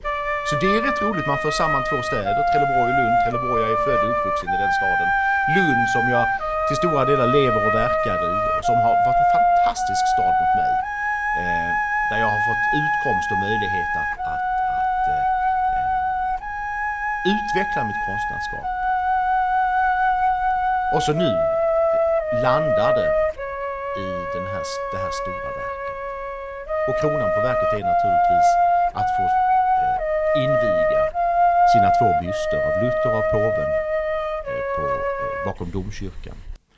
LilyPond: \new Staff \with { instrumentName = "flute" } { \time 4/4 \tempo 4 = 54 d''4 dis''4 f''4 d''4 | g''4.~ g''16 dis''2 f''16~ | f''8. fis''4 gis''2~ gis''16~ | gis''8. fis''2 gis''4~ gis''16~ |
gis''8. fis''2~ fis''16 e''4 | dis''4 cis''2. | dis''4 f''4 fis''4 dis''4 | f''4 dis''2 cis''4 | }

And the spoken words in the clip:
Så det är rätt roligt, man för samman två städer, Trelleborg och Lund. Trelleborg, jag är född och uppvuxen i den staden. Lund som jag till stora delar lever och verkar i och som har varit en fantastisk stad mot mig. Eh, där jag har fått utkomst och möjlighet att, att, att eh, eh, utveckla mitt konstnärskap. Och så nu eh, landar det i den här, det här stora verket. Och kronan på verket är naturligtvis att få eh, inviga sina två byster av Luther och påven eh, på, eh, bakom domkyrkan